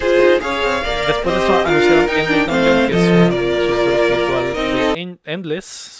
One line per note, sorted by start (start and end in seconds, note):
0.00 0.19 F4
0.00 0.40 F4
0.00 0.41 G#4
0.00 0.40 C5
0.19 0.40 D#4
0.40 0.62 C#4
0.40 0.81 G#4
0.40 0.83 C#5
0.40 1.23 F5
0.63 0.84 C4
0.83 1.23 A#3
0.83 1.27 A#4
0.83 1.24 D5
1.23 1.64 C4
1.23 1.66 G4
1.23 1.65 C5
1.23 1.66 D#5
1.65 2.07 D4
1.65 2.08 F4
1.65 2.48 A#4
1.65 2.07 F5
2.07 2.48 D#4
2.07 2.27 D#4
2.07 2.48 G5
2.27 2.47 D4
2.47 2.90 A3
2.47 2.89 C4
2.47 2.89 C5
2.47 2.89 F5
2.89 3.32 F3
2.89 4.53 F4
2.89 3.30 A4
2.89 3.30 D#5
3.30 4.56 A#3
3.30 4.75 A#4
3.30 4.53 D5
4.53 4.95 C4
4.53 4.95 D#4
4.53 4.95 D#5
4.77 4.95 A4